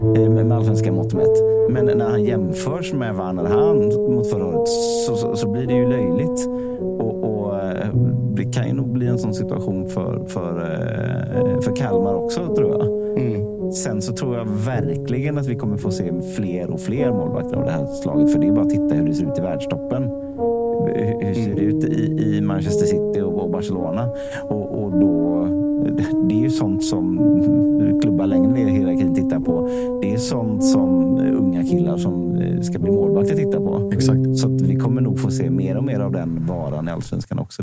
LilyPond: \new Staff \with { instrumentName = "tuba" } { \time 4/4 \tempo 4 = 53 a,4 a8 gis8 fis4 gis4 | ais4 b4 fis4 b,4 | fis2 b8 ais8 gis4 | fis4 cis4 fis4 b8 cis'8 |
d'4 cis'4 ais4 dis4 | gis4 cis'4 d'4 dis'4 | d'4 c'4 b4 c'4 | f4 g4 c2 | }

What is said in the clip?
Eh, med allsvenska mått mätt. Men när han jämförs med Werner Hahn mot förra året så, så, så, blir det ju löjligt. Och, och, eh, Det kan ju nog bli en sån situation för, för, eh, för Kalmar också, tror jag. Mm. Sen så tror jag verkligen att vi kommer få se fler och fler målvakter av det här slaget. För det är bara att titta hur det ser ut i världstoppen hur ser mm. det ut i, i Manchester City och, och Barcelona? Och, och, då, det är ju sånt som klubbar längre ner i hierarkin tittar på. Det är sånt som unga killar som eh, ska bli målvakter tittar på. Exakt. Så vi kommer nog få se mer och mer av den varan i allsvenskan också.